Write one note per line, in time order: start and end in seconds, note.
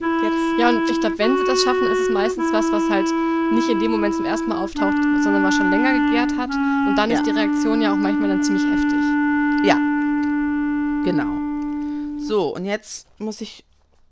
0.01 1.18 E4
1.18 2.35 F#4
2.35 4.70 E4
4.74 6.45 D4
6.45 7.04 C#4
7.06 12.34 D4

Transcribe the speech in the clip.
Jetzt. Ja, und ich glaube, wenn sie das schaffen, ist es meistens was, was halt nicht in dem Moment zum ersten Mal auftaucht, sondern was schon länger gegärt hat. Und dann ja. ist die Reaktion ja auch manchmal dann ziemlich heftig. Ja, genau. So, und jetzt muss ich